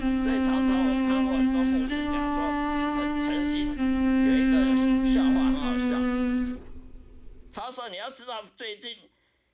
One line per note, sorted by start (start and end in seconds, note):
0.00 1.87 C4
1.89 3.76 D4
3.76 5.62 C4
5.62 6.55 B3